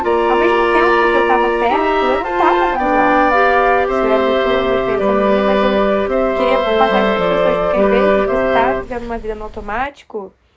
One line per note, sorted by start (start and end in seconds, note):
0.00 1.69 A#3
0.00 1.65 F4
0.00 1.69 D5
0.00 2.23 A#5
1.68 2.22 D#4
1.68 2.22 G4
1.68 2.24 E5
2.22 2.77 F4
2.22 2.78 F4
2.22 2.78 C5
2.22 2.75 A5
2.75 3.88 B3
2.75 3.32 D4
2.75 3.87 D5
2.75 3.30 G5
3.30 6.63 G4
3.30 3.85 F5
3.87 4.43 C4
3.87 4.97 C5
3.87 4.97 E5
4.43 4.98 C3
4.97 6.07 G3
4.97 6.09 B4
4.97 6.07 D5
6.07 6.34 C4
6.07 7.75 C5
6.07 7.18 E5
6.36 6.64 B3
6.64 6.89 A3
6.64 7.76 A4
6.89 7.16 G3
7.17 7.72 F3
7.17 8.27 D5
7.74 8.27 G3
7.74 8.86 G4
7.74 8.28 B4
8.27 8.82 C3
8.27 8.83 C5
8.27 8.82 E5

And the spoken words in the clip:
Ao mesmo tempo que eu tava perto, eu não tava mais lá. Isso é muito uma experiência minha, mas eu queria passar isso para as pessoas, porque às vezes você tá vivendo uma vida no automático,